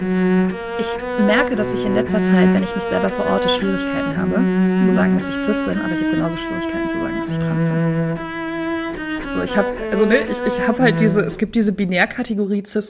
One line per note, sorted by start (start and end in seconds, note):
0.00 0.50 F#3
0.50 1.00 A#3
1.00 1.52 B3
1.53 2.06 B2
2.08 2.58 F#3
2.58 3.09 A#3
3.09 3.61 B3
3.62 4.14 C#4
4.15 5.19 F#3
5.20 5.72 C#4
5.73 6.23 D#4
6.23 7.27 E4
7.27 8.16 E3
8.16 8.94 E4
8.96 9.22 D#4
9.23 9.47 C#4
9.47 9.73 B3
9.78 10.27 A3
10.27 10.78 B3
10.78 11.30 E3